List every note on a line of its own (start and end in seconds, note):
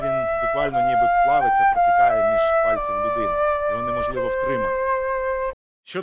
0.00 0.69 E5
0.72 1.39 F5
1.39 1.74 G5
1.75 2.09 F5
2.09 2.75 E5
2.75 4.13 D5
4.15 5.53 C5